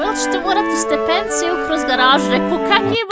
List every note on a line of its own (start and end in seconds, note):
0.00 0.42 B3
0.00 0.42 D4
0.00 0.40 B4
0.00 0.43 G5
0.40 1.26 A3
0.40 0.85 E4
0.40 1.24 C#5
0.40 0.86 A5
0.85 1.69 A4
0.85 1.26 E5
1.26 1.48 D4
1.26 1.92 D5
1.26 2.10 F#5
1.49 1.70 C#4
1.71 1.91 B3
1.71 2.55 D4
1.91 2.11 A3
1.91 2.11 C#5
2.10 2.53 G3
2.10 2.53 B4
2.10 2.95 E5
2.53 2.95 A3
2.53 2.95 C#4
2.53 2.74 A4
2.74 2.95 G4